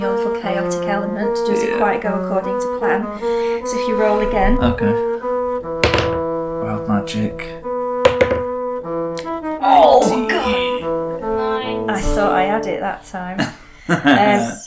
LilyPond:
\new Staff \with { instrumentName = "bassoon" } { \time 4/4 \tempo 4 = 150 ais4 f2 ais4~ | ais4 fis4 b4 ais8 gis8 | ais4 b2. | ais4 b4 e2~ |
e2. b4~ | b2 e4 e'8 dis'8 | cis'8 b8 a4 b4 e4 | a4 a,4 d2 | }